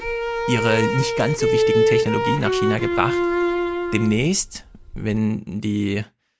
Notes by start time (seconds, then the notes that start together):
0.00 A#4
1.39 A4
2.06 A#4
2.43 F#4
2.79 F4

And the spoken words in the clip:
ihre nicht ganz so wichtigen Technologien nach China gebracht. Demnächst, wenn die